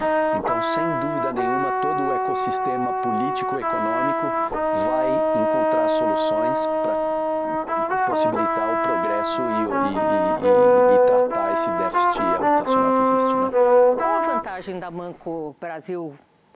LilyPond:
\new Staff \with { instrumentName = "trombone" } { \time 4/4 \tempo 4 = 133 dis'4 e'2 fis'4~ | fis'1 | e'2 dis'2~ | dis'1~ |
dis'4 e'8 fis'8 dis'8 e'4.~ | e'4. cis'8 dis'4 b4~ | b4 e'4. f'8 e'8 d'8 | c'2 b4 e'4 | }